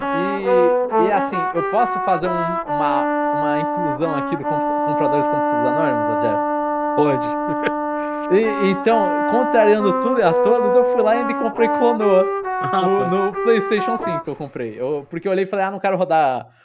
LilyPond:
\new Staff \with { instrumentName = "trombone" } { \time 4/4 \tempo 4 = 135 cis'4 b4 a8 cis'8 fis'8 g'8 | fis'4 e'4 d'2~ | d'4 cis'4 d'2~ | d'1~ |
d'2. cis'4 | d'2 c'4 b4~ | b4 cis'4 d'4 g'4 | fis'2 g'4 fis'8 e'8 | }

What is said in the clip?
E, e assim, eu posso fazer um, uma, uma inclusão aqui do comp compradores compulsivos anônimos, Jeff? Pode. E, então, contrariando tudo e a todos, eu fui lá e ainda comprei Clonoa. Ah, no, tá. no, PlayStation 5 eu comprei. Eu, porque eu olhei e falei, ah, não quero rodar